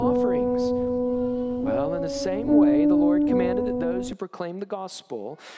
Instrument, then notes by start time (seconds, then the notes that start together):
tuba
0.00 B3
1.64 C#4
2.47 D4
3.28 B3